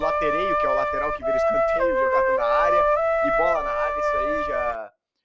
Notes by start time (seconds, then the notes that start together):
0.00 D5
1.21 E5
1.79 C5
2.37 D5
2.96 E5
3.55 D5